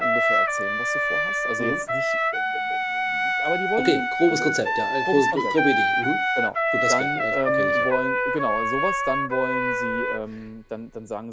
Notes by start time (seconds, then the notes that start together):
0.00 E5
0.47 D5
1.87 E5
2.32 F#5
4.64 A5
5.36 B5
5.57 G5
6.03 F#5
6.54 E5
6.99 F#5
7.19 E5
7.44 D5
7.90 B4
8.38 C#5
9.29 B4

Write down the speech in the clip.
ungefähr erzählen, was du vorhast. Also, Mhm. jetzt nicht, äh, w w aber die wollen Okay, grobes Konzept, ja, äh, grobes grob Konzept. grobe Idee. Mhm. Genau. Gut, das Dann, äh, kenne ich, ähm, ja. wollen genau, so was. Dann wollen sie, ähm dann dann sagen